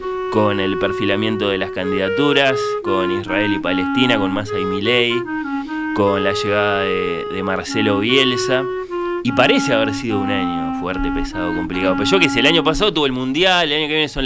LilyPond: \new Staff \with { instrumentName = "clarinet" } { \time 4/4 \tempo 4 = 149 fis'1~ | fis'8 gis'8 ais'4 gis'4 f'4 | dis'4 cis'2 gis'4 | fis'8 f'8 dis'8 cis'8 dis'4 gis'4~ |
gis'2. cis'4 | fis'2 f'4 cis'4~ | cis'4 c'2 cis'4 | dis'4 cis'2. | }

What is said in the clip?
con el perfilamiento de las candidaturas, con Israel y Palestina, con Massa y Milei, con la llegada de, Marcelo Bielsa. Y parece haber sido un año fuerte, pesado, complicado. Pero yo que sé, el año pasado tuvo el Mundial, el año que viene son